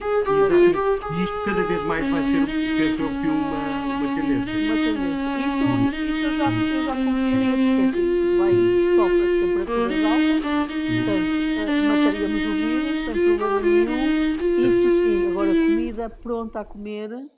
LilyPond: \new Staff \with { instrumentName = "viola" } { \time 4/4 \tempo 4 = 121 gis'8 g'8 f'8 g'8 gis'2 | cis'4 dis'4 cis'2~ | cis'4 dis'4 cis'2 | dis'2 c'2 |
f'2.~ f'8 ais8 | dis'4 d'8 dis'2 d'8~ | d'8 dis'2 f'8 g'8 f'8 | dis'4 f'2 e'4 | }